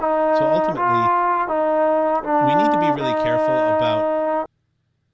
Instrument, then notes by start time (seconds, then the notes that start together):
trombone
0.00 D#4
0.75 F4
1.48 D#4
2.23 D4
2.99 D#4